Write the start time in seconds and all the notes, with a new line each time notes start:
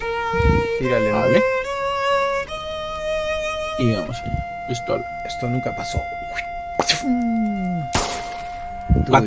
0.00 A#4
0.83 C5
1.64 C#5
2.48 D#5
4.09 F5